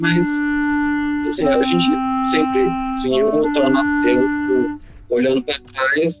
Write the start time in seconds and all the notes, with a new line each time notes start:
0.00 D4
1.40 C4
3.10 A3
3.42 D4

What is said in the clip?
mas assim, a gente sempre, assim, eu voltando, eu, eu olhando para trás,